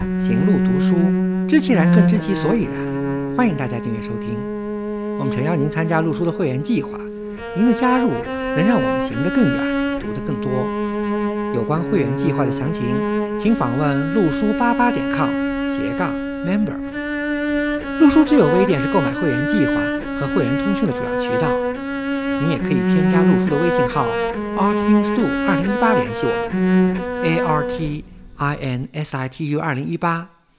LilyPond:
\new Staff \with { instrumentName = "cello" } { \time 4/4 \tempo 4 = 69 fis2 f8 dis8 cis4 | gis1~ | gis8 ais4 c'4 cis'4 gis8~ | gis4. cis4 gis4 cis'8~ |
cis'2.~ cis'8 d'8~ | d'8 cis'8 b8 cis'8 d'4 cis'4 | b4 cis'4 fis4 b8 ais8 | gis4 cis'8 b8 ais8 fis8 b4 | }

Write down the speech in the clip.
行路读书，知其然更知其所以然。欢迎大家订阅收听。我们诚邀您参加陆书的会员计划。您的加入能让我们行得更远，读得更多。有关会员计划的详情，请访问陆书八八点 com 斜杠。Member，陆书之友微店是购买会员计划和会员通讯的主要渠道。你也可以添加陆书的微信号 artinstu 二零一八联系我们，a r t i n s i t u 二零一八，